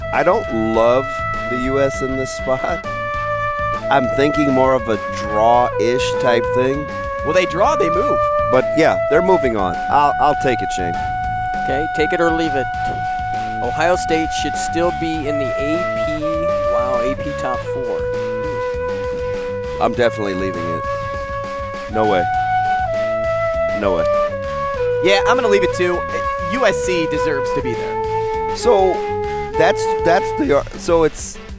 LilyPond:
\new Staff \with { instrumentName = "flute" } { \time 4/4 \tempo 4 = 63 e''2. d''4 | e''4 cis''4 b'4 cis''4 | d''4 e''4 fis''2~ | fis''1 |
e''4 d''4 cis''8 b'4.~ | b'4 cis''2 fis''4 | e''4 d''8 cis''8 b'4 cis''4 | b'4 a'4 gis'4 a'4 | }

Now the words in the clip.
I don't love the U.S. in this spot. I'm thinking more of a draw-ish type thing. Well, they draw, they move. But yeah, they're moving on. I'll I'll take it, Shane. Okay, take it or leave it. Ohio State should still be in the AP. Wow, AP top four. I'm definitely leaving it. No way. No way. Yeah, I'm going to leave it. Uh, USC deserves to be there. So that's that's the uh, so it's